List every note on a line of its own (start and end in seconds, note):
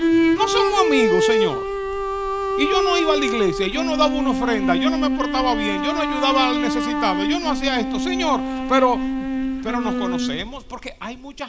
0.00 0.36 E4
0.36 0.73 G4
0.75 1.49 A4
1.49 3.71 G4
3.73 5.19 C4
5.19 7.41 D4
7.42 9.64 C4
9.66 10.40 B3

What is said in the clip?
No somos amigos, Señor. Y yo no iba a la iglesia, yo no daba una ofrenda, yo no me portaba bien, yo no ayudaba al necesitado, yo no hacía esto, Señor, pero, pero nos conocemos porque hay mucha